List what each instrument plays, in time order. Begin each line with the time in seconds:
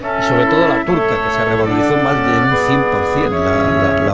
0.00 bassoon C#4, clarinet C#4, oboe A4, flute E5
0.43 clarinet E4
0.86 bassoon A3, clarinet A4, oboe C#5
1.64 bassoon D4, oboe D5, flute F#5
2.07 bassoon C#4
2.47 bassoon B3, clarinet G#4
3.30 bassoon C#4, oboe C#5, flute E5